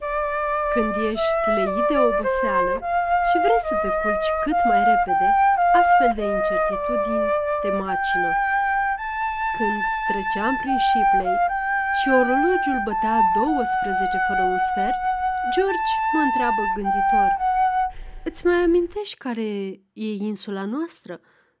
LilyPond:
\new Staff \with { instrumentName = "flute" } { \time 4/4 \tempo 4 = 107 d''2 e''4 d''4 | c''4 f''4. dis''4. | f''4 g''4 f''4 dis''4 | d''2 g''2 |
a''2. g''4 | f''8 g''2~ g''8 a''4 | fis''1 | a''2 g''4 fis''4 | }